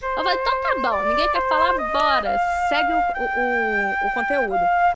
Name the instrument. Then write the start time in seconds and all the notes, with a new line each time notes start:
flute
0.01 C5
0.91 D5
1.34 C5
1.78 D#5
2.24 F5
3.14 G5
4.49 F5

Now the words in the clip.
Eu falei, então tá bom, ninguém quer falar, bora, segue o, o, o, conteúdo.